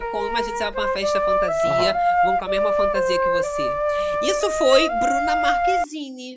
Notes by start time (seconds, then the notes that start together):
0.00 A#4
0.73 C5
1.00 D5
1.47 E5
1.92 F5
2.46 D5
2.94 C5
3.42 D5
4.40 D#5
4.88 F5